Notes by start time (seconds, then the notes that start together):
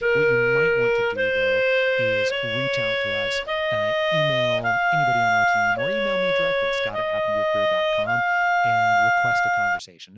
0.01 A#4
1.15 C5
2.30 C#5
3.46 D#5
4.62 F5
5.76 C#5
6.92 D#5
8.06 F5